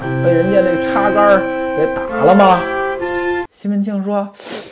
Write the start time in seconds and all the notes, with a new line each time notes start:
0.00 C3 E4 C5 G5
0.46 C4
2.08 A3 A4 F5
2.50 E4 G4 G5
2.98 F4 A5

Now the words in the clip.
被人家那插杆给打了吗？”西门庆说